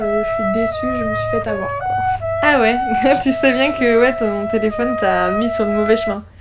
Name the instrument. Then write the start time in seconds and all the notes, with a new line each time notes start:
flute
0.00 E5
0.71 D#5
1.45 C#5
1.80 F#5
2.20 E5
2.51 F#5
3.26 E5
4.70 D#5
5.42 E5